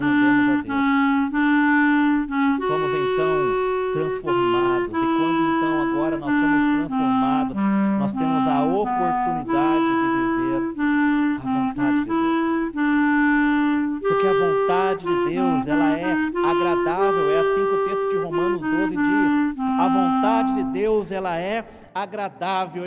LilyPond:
\new Staff \with { instrumentName = "clarinet" } { \time 4/4 \tempo 4 = 92 d'4 cis'4 d'4. cis'8 | fis'2~ fis'8 f'4 e'8~ | e'4. d'4 c'4 g8~ | g8 c'4 b4 e'4.~ |
e'8 d'4 c'8 d'8 e'4 d'8~ | d'4. g'4. f'8 c'8 | d'8 dis'8 f'4 g'2 | f'8 dis'8 d'4 c'2 | }